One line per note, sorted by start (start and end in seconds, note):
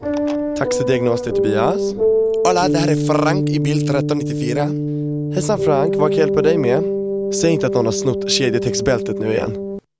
0.01 0.63 D4
0.63 1.28 B3
1.29 1.94 G3
1.97 2.60 A3
2.60 5.53 D3
5.56 9.79 G3